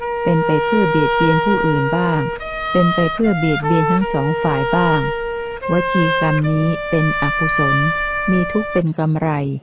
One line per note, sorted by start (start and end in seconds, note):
0.00 2.39 A#4
2.39 3.19 D#5
3.23 3.62 F5
3.62 4.00 A4
4.00 5.60 A#4
5.61 6.41 C5
6.43 8.82 D5